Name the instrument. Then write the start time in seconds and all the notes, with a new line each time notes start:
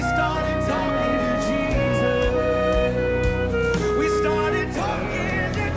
clarinet
0.00 F5
0.32 D#5
1.74 C#5
2.33 D#5
2.93 B4
3.50 A#4
3.79 G#4